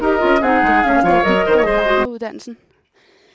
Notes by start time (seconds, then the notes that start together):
0.00 D#4 G4 A#4 D#5
0.19 C#4 F4
0.41 C4 D#4 G#4 F#5
0.62 G#3
0.83 C#4 F5
1.03 F3 F4 C#5
1.22 F#3 A#4 D#5
1.46 D#3 C5
1.57 G#4 C#5
1.65 G#3 C5
1.85 F#4